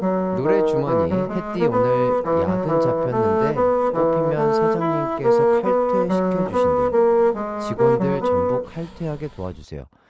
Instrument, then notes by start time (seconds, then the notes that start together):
bassoon
0.00 F#3
0.42 D#3
0.85 E3
1.09 F#3
1.27 G#3
1.58 A#3
1.70 B3
2.24 E3
2.45 F#3
2.66 E3
3.11 A3
3.54 B3
3.92 E3
4.36 A3
4.78 E4
5.23 A#3
5.62 B3
6.08 F#3
6.51 B3
6.91 A#3
7.33 G#3
7.77 A#3
7.98 F#3
8.19 B3